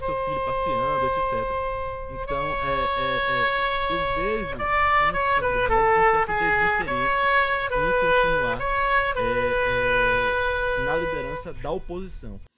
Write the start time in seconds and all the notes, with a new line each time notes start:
0.00 C5
2.26 C#5
4.58 D5
5.13 C#5
5.41 B4
5.69 A4
6.27 G#4
6.86 C#5
7.70 B4
8.59 C#5
9.15 B4